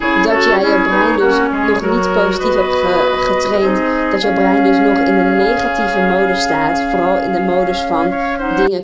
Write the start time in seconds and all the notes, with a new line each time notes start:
0.00 C#3 E4 G#4 C#5
0.28 F#4 A4
0.60 C#4 E4 G#4
0.89 B3 D#4
1.19 A#3 C#4 F#4
1.52 G#3 G#4
1.79 F#3 F#4 A#4
2.38 B3 B4 D#5
3.60 C4 D#4 G#4
4.21 C#4 F5
5.36 C#3
7.51 C#4
8.10 C#5
8.38 D#4 C5 F#5